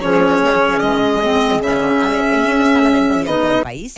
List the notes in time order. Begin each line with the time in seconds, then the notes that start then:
0.00 F3 C#4 G#4 C#5
0.40 C#3
0.79 G#3 D#5
1.21 C4
1.60 C#3 C#4 E5
2.46 C#4
3.25 B3 D#4 D#5